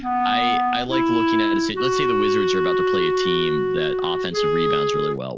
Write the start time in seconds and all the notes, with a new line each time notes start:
0.00 B3
0.88 E4
1.73 F#4
4.31 G#4